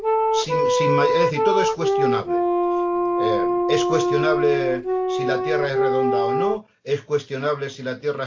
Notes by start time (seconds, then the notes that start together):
0.00 A4
0.47 B4
1.31 A4
1.77 G4
2.21 F4
4.80 F#4
5.68 G4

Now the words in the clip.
sin, es decir, todo es cuestionable. Eh, es cuestionable si la Tierra es redonda o no, es cuestionable si la Tierra